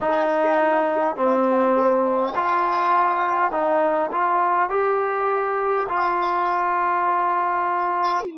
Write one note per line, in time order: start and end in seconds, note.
0.00 1.16 D#4
1.16 2.33 C4
2.35 3.51 F4
3.51 4.10 D#4
4.11 4.69 F4
4.69 5.87 G4
5.88 8.24 F4